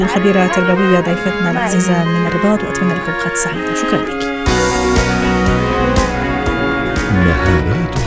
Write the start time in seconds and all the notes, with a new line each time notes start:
0.00 C#4 F4 G#4 C#5
0.26 C4
0.52 A#3 F#4 A#4
0.76 C5 D#5
1.00 G#3 G#4 C#5 F5
1.51 F#3 A#4 D#5
2.01 G#3 G#4 C5
2.29 F#4
2.50 C#3 F4 G#4 C#5
3.05 A#3 A#4
3.53 C4 D#4 G#4 D#5
4.05 C#4 F5
4.56 A#3 A#4
5.07 F#3 D#5
5.58 G#3 C4 G#4
6.09 C#3 C#4 F5
6.89 D#4
7.11 C#4 F4 C#5
7.38 F#4 A#4